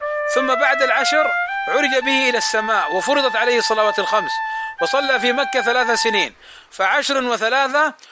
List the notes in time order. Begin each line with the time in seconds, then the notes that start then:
0.00 D5
0.50 E5
0.98 F5
1.47 G5
2.00 A5
4.77 G5
5.78 A5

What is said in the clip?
ثم بعد العشر عرج به إلى السماء وفرضت عليه الصلوات الخمس وصلى في مكة ثلاث سنين. فعشر وثلاثة